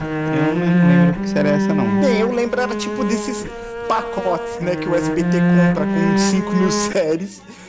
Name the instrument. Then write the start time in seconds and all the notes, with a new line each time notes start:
cello
0.00 D#3
0.55 F3
1.15 G3
2.30 G#3
3.46 A#3
4.60 D#3
5.19 F3
5.76 G3
6.33 G#3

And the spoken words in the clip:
Eu não, não lembro que série é essa, não. Bem, eu lembro era tipo desses pacotes, né, que o SBT compra com 5 mil séries